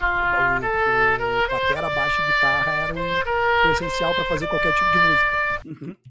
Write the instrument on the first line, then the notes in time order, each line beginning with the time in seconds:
oboe
0.00 F4
0.61 A4
1.19 A#4
1.48 C5
1.75 D5
2.95 C5
3.25 A#4
3.81 C5
4.41 D5